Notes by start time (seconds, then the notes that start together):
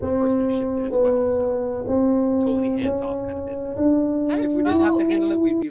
0.01 C4
0.91 B3
1.87 C4
2.82 C#4
3.76 D4
4.70 E4